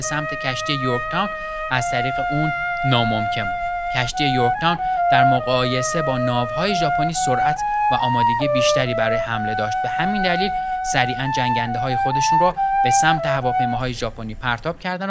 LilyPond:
\new Staff \with { instrumentName = "flute" } { \time 4/4 \tempo 4 = 139 dis''1 | f''1~ | f''4. fis''4 gis''8 fis''8 f''8~ | f''8 dis''2. f''8~ |
f''8 fis''4 gis''4 ais''4 d''8~ | d''8 e''4 fis''2~ fis''8~ | fis''2 a''4 fis''8 g''8 | a''4 g''4. e''8 fis''4 | }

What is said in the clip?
سمت کشتی یورکتاون از طریق اون ناممکن بود. کشتی یورکتاون در مقایسه با ناوهای ژاپنی سرعت و آمادگی بیشتری برای حمله داشت. به همین دلیل سریعا جنگنده های خودشون را به سمت هواپیماهای ژاپنی پرتاب کردن